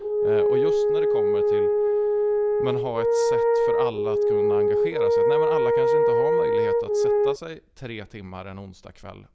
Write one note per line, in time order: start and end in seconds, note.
0.00 2.94 G#4
2.94 3.92 A#4
3.94 4.91 G#4
4.91 6.85 A#4
6.85 7.35 G#4